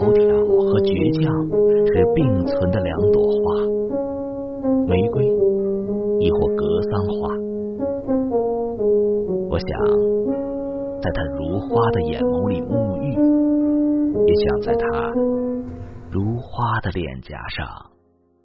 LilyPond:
\new Staff \with { instrumentName = "tuba" } { \time 4/4 \tempo 4 = 123 gis4 g4 dis4 gis4 | ais8 c'8 cis'4 gis2 | cis'4. c'8 ais8 gis8 g4 | gis1 |
cis'8 c'8 ais4 gis4 fis4 | gis4 cis'2. | ais4 b4 cis'4 d'4~ | d'4 gis4 ais4 b4 | }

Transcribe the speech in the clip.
窕和倔强是并存的两朵花，玫瑰亦或格桑花。我想在他如花的眼眸里沐浴，也想在他如花的脸颊上